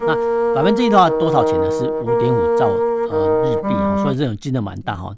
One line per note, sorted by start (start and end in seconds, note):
0.00 1.02 A#3
1.05 2.05 D#3
2.05 3.08 A#3
3.10 3.62 D#3
3.62 4.13 G3